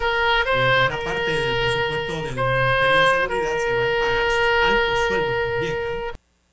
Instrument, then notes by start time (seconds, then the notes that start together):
oboe
0.00 A#4
0.45 C5
0.90 A#4
2.36 C5
3.29 A#4